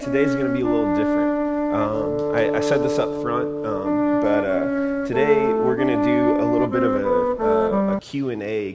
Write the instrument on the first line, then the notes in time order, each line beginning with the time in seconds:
bassoon
0.00 C#4
0.62 D4
1.90 D3
3.82 D4
4.46 C#4
5.11 A3
5.75 D4
6.69 C4
7.02 B3
7.38 A3
7.69 G3